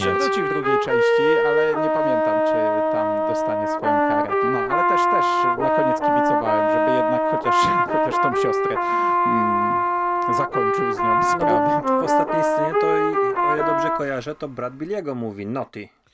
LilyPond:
\new Staff \with { instrumentName = "trombone" } { \time 4/4 \tempo 4 = 137 g'4. gis'8 ais'2 | dis'1~ | dis'8. d'4 g'4 f'4~ f'16~ | f'8. dis'4 d'4 dis'4~ dis'16~ |
dis'4 f'4 dis'8 f'8 g'4 | f'1 | g'4 f'4 d'4 c'8 d'8 | dis'4 gis'4 g'8 f'8 e'4 | }